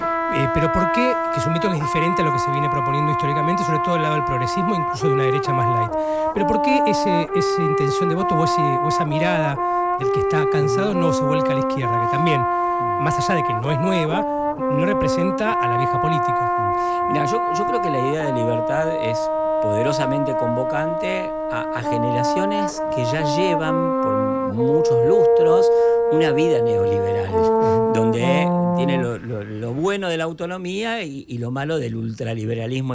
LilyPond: \new Staff \with { instrumentName = "trombone" } { \time 4/4 \tempo 4 = 66 e'2 f'2~ | f'4. g'8 f'8 dis'8 d'4 | g'4 f'4 dis'8 f'8 g'4 | c'4 f'2 e'8 d'8 |
c'4 f'2. | dis'1 | d'4 dis'8 d'8 c'4 ais4~ | ais2 a4 f4 | }